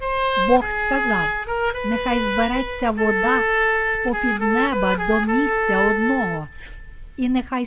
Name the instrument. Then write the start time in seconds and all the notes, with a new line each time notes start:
oboe
0.00 C5
0.60 G#4
1.47 A#4
1.73 B4
2.96 A4
4.12 G#4
4.39 A4
4.71 B4
4.97 G#4
5.26 A4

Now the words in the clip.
Бог сказав: нехай збереться вода з попід неба до місця одного, і нехай